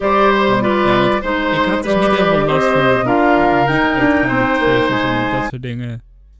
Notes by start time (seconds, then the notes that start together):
0.00 G3 G4 C5 D5
0.31 C5
0.60 F4 B4 D5
1.21 G#3 D#4 C5
1.83 G3 G4 B4 D5
2.47 C4 C5 D#5
3.05 D4 F4 A#4 F5
3.67 D#4 G5
3.97 D4
4.27 C4 C5
4.59 A#3
4.89 G#3 G#5